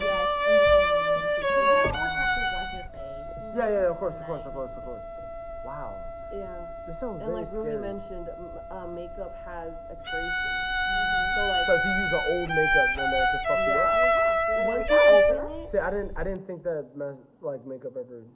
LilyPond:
\new Staff \with { instrumentName = "violin" } { \time 4/4 \tempo 4 = 125 d''2. cis''4 | fis''2 e''2~ | e''1~ | e''1~ |
e''1~ | e''4 fis''2.~ | fis''2 g''4 fis''4 | e''2. d''4 | }